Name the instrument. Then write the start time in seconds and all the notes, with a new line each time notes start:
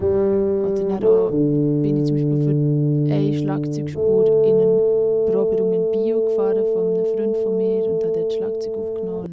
tuba
0.00 G3
1.00 A3
1.29 D3
3.95 A3